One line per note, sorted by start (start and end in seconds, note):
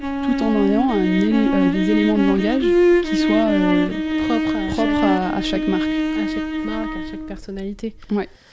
0.00 0.86 C#4
0.88 1.31 D#4
1.31 1.73 C#4
1.73 2.15 D#4
2.15 2.36 C#4
2.38 2.59 D#4
2.61 3.04 F4
3.04 3.46 D#4
3.46 3.89 D4
3.90 4.77 D#4
4.77 5.20 D4
5.20 7.36 D#4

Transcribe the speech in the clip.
tout en ayant un des éléments de langage qui soient propres à, propre à, chaque, marque. À chaque marque, à chaque personnalité. Ouais.